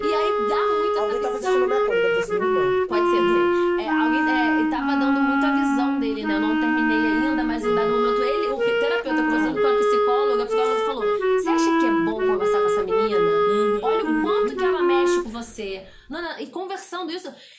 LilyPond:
\new Staff \with { instrumentName = "clarinet" } { \time 4/4 \tempo 4 = 126 gis'2. fis'8 gis'8 | ais'8. gis'16 fis'4 f'2 | dis'2 cis'2~ | cis'4 dis'2. |
gis'2 ais'4 dis'4 | gis'2 a'4 gis'8 fis'8 | e'4. fis'8 gis'4 a'8 gis'8~ | gis'4 a'8 dis'8 gis'8 fis'8 f'4 | }